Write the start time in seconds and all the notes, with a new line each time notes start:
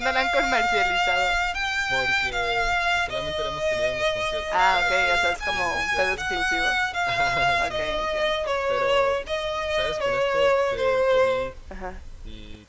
0.00 F5
1.54 G5
2.31 F5
3.09 D#5
4.58 F5
5.40 G#5
6.17 F#5
6.93 F5
7.70 D#5
8.46 C#5
9.26 D#5
10.00 C#5
10.76 C5